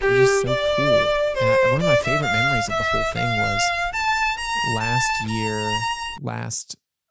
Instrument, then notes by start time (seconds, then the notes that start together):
violin
0.01 G4
0.46 D5
1.34 C5
1.80 D5
2.04 E5
2.22 F5
2.69 E5
3.15 F5
3.92 A5
4.37 A#5
4.80 A5
5.28 A#5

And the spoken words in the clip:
They're just so cool. And I, one of my favorite memories of the whole thing was last year, last